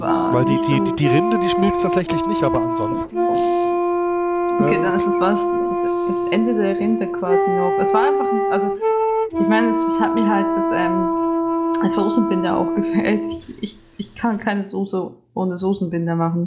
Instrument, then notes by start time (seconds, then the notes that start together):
saxophone
0.00 E4
0.98 F4
2.02 E4
3.09 F4
7.23 G4
8.78 A4
9.28 E4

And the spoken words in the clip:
war weil die, die, so die, Rinde, die schmilzt tatsächlich nicht, aber ansonsten. Okay, äh, dann ist das was, das, das Ende der Rinde quasi noch. Es war einfach, also, ich meine, es, es hat mir halt das, ähm, Soßenbinder auch gefällt. Ich, ich, ich kann keine Soße ohne Soßenbinder machen.